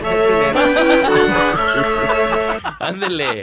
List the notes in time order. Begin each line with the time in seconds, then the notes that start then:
0.00 A3 A4 C#5 E5
0.51 B3 D4 B4 G5
0.78 C#4 E4
1.04 D4 F#4 A4 F#5
1.28 G#4 B4
1.55 A3 A4 C#5 E5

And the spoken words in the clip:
está el primero. Ándele.